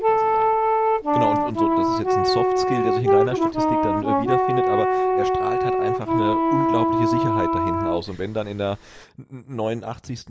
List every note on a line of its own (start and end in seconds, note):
0.00 1.00 A4
1.01 1.51 D4
1.52 2.02 E4
2.02 3.02 F#4
3.02 3.27 G4
3.30 3.37 F#4
3.37 3.49 E4
3.52 4.01 D#4
4.01 4.24 C#4
4.24 5.99 F#4
6.02 8.03 E4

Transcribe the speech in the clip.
ich mal so sagen. Genau, und, und so, das ist jetzt ein Soft-Skill, der sich in keiner Statistik dann äh, wiederfindet, aber er strahlt halt einfach eine unglaubliche Sicherheit da hinten aus. Und wenn dann in der 89.